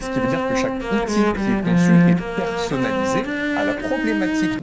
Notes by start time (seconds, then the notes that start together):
0.00 C4
0.81 A#3
1.07 G#3
1.37 G3
1.63 F3
2.18 A#3
2.71 C4
3.24 D4
3.80 D#4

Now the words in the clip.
ce qui veut dire que chaque outil qui est conçu est personnalisé à la problématique